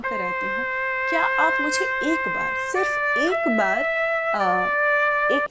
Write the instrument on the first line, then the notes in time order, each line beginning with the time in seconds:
trumpet
0.03 C5
2.74 D5
3.30 E5
4.39 D5